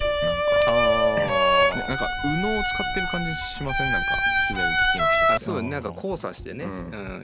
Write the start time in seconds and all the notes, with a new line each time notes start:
0.00 D5
1.28 C#5
1.71 F#5
3.68 G5
4.55 F#5
4.98 E5